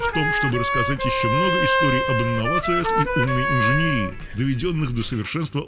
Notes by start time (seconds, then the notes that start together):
0.00 A#4
0.12 G#4
0.52 C#5
0.98 C5
2.43 D5
2.62 E5
2.83 A4
3.05 B4
3.26 C#5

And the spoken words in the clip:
в том, чтобы рассказать еще много историй об инновациях и умной инженерии, доведенных до совершенства